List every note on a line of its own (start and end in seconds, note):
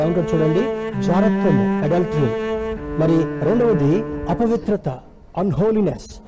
0.00 0.92 A3
0.92 1.84 G3
1.84 2.76 A3
2.76 4.61 D3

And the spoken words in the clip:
ఏమంటారు చూడండి? జారత్వము అడల్టరీ. మరి రెండవది అపవిత్రత అన్హోలీనెస్